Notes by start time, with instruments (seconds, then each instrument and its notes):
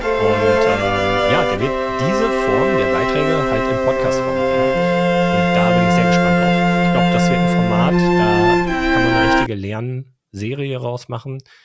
0.00 cello A3, viola A4, violin C5 F5
0.79 cello B3, viola G4, violin D5
1.58 cello C4, violin C5 E5
3.96 cello C3
4.34 violin F5
4.74 cello F3, viola A4
7.88 viola F4, violin A5
8.67 cello C4, viola E4, violin G5
9.08 violin A#4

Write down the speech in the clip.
Und ähm, ja, der wird diese Form der Beiträge halt in Podcast-Form bringen. Und da bin ich sehr gespannt drauf. Ich glaube, das wird ein Format, da kann man eine richtige Lernserie rausmachen,